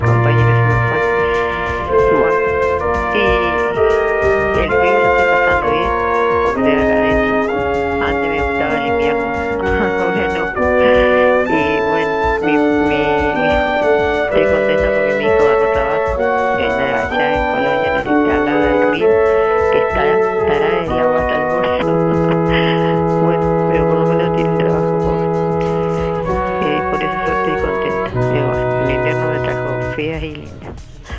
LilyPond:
<<
  \new Staff \with { instrumentName = "trumpet" } { \time 4/4 \tempo 4 = 64 d''2 c''4 d''4 | dis''4 f''4 cis''4 dis''4 | f''2~ f''16 fis''4 d''8.~ | d''16 a''4 fis''4 g''8 fis''8 e''8.~ |
e''4~ e''16 fis''4 g''4 fis''8.~ | fis''16 e''2 dis''4 e''8.~ | e''1 | cis''2 b'2 | }
  \new Staff \with { instrumentName = "horn" } { \time 4/4 ais'2 c''4 ais'4~ | ais'4 c''4 ais'4 gis'4~ | gis'4~ gis'16 ais'2 fis'8.~ | fis'16 a'2 d''4.~ d''16~ |
d''16 cis''2 b'4 a'8 b'16~ | b'16 cis''8 b'8 a'4 b'4.~ b'16~ | b'1~ | b'4 ais'4 fis'2 | }
  \new Staff \with { instrumentName = "trombone" } { \time 4/4 f'1 | g'4 f'2 dis'4 | cis'2.~ cis'16 b8.~ | b16 e'4 d'2 b'8.~ |
b'16 a'4 fis'8 e'8 d'8 e'8 fis'8 gis'16~ | gis'16 a'4. gis'8 fis'4 gis'8.~ | gis'1 | fis'4. e'8 dis'2 | }
  \new Staff \with { instrumentName = "tuba" } { \time 4/4 ais,4 ais4 a4 ais4 | a8 g8 a4 ais4 c'4 | cis'4~ cis'16 ais4 fis4 b8.~ | b16 cis'4 d'8 cis'8 b8 a8 g8.~ |
g16 a4 ais4 b8 cis'8 d'8.~ | d'16 a4 fis4 b4 e8.~ | e1 | fis2 b,2 | }
>>